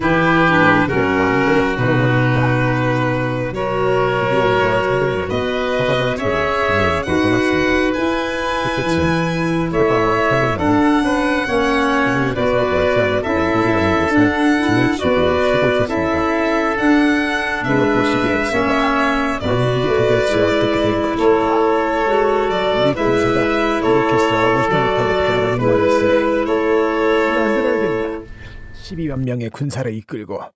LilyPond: <<
  \new Staff \with { instrumentName = "violin" } { \time 4/4 \tempo 4 = 68 b'4 ais'4 b'2 | cis''2 dis''4 e''4 | fis''4 gis''2 e''4 | fis''2 d''4 e''4 |
fis''4 d''4 e''4 fis''4 | e''2 d''2 | cis''4. d''8 e''4 cis''4 | d''4 b'4 cis''2 | }
  \new Staff \with { instrumentName = "oboe" } { \time 4/4 g'4 fis'2. | ais'2 b'4 cis''4 | b'2. cis''4 | a'8 b'8 cis''4 b'4 a'4~ |
a'4 b'4 a'2 | b'4 cis''4 b'2 | a'2 b'4 a'4~ | a'4 b'4 a'2 | }
  \new Staff \with { instrumentName = "clarinet" } { \time 4/4 e'8 d'8 cis'4 dis'2 | fis'2. gis'4 | fis'4 e'2. | d'4 cis'4 fis'4 e'4 |
d'8 e'8 fis'4 e'4 d'4~ | d'4 cis'4 fis'4 e'4~ | e'4 fis'4 e'2 | fis'4 e'2. | }
  \new Staff \with { instrumentName = "tuba" } { \time 4/4 e4 fis4 b,2 | fis2 b4 cis'4 | dis'4 e'4 e4 a4 | d'8 cis'8 ais4 b4 cis'4 |
d'4 b4 cis'4 d'4 | gis4 ais4 b8 a8 gis4 | a4 gis8 fis8 gis4 a4 | fis4 gis4 a2 | }
>>